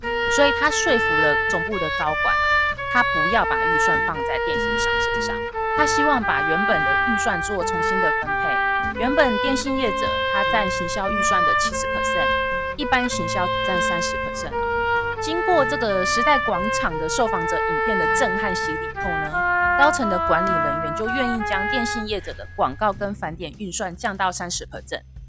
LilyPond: \new Staff \with { instrumentName = "oboe" } { \time 4/4 \tempo 4 = 87 ais'4 a'4. cis''8 d''4 | cis''4 a'4 ais'2 | a'4 g'2 a'4 | g'4 b'4 c''2 |
d''4 c''4. b'8 c''4~ | c''4 ais'4 a'4 d''4 | c''8 ais'8 a'2~ a'8 g'8 | f'4 e'4. fis'8 gis'4 | }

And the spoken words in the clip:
所以他说服了总部的高管哦，他不要把预算放在电信商身上，他希望把原本的预算做重新的分配。原本电信业者他占行销预算的七十 percent。一般行销只占三十 percent 哦。经过这个时代广场的受访者影片的震撼洗礼后呢，高层的管理人员就愿意将电信业者的广告跟返点预算降到三十 percent，